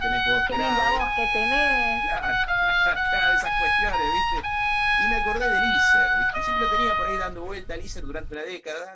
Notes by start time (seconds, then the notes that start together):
0.00 F#5
0.51 A#5
0.99 G#5
2.22 F#5
2.47 F5
2.95 F#5
3.43 G#5
3.92 A#5
4.43 G#5
5.40 F#5
6.33 D#5